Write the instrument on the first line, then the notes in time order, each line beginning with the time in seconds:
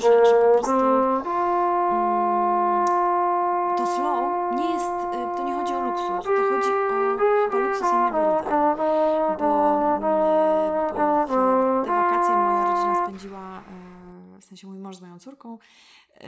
trombone
0.00 A#3
0.65 C4
1.24 F4
6.24 G4
7.18 G#4
7.50 G4
7.81 F4
8.12 D#4
8.49 D4
8.76 D#4
9.38 D4
10.01 D#4
10.96 D4
11.27 C4
11.87 F4